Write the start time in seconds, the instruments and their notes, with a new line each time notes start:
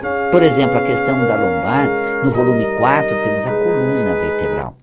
0.00 trombone C#4, tuba C#4, horn G#4, trumpet F5
0.59 tuba B3
1.17 tuba A#3, horn A#4
1.75 tuba G#3
2.33 tuba G3, trombone D#4, trumpet D#5
3.46 tuba G#3, horn G#4, trumpet B4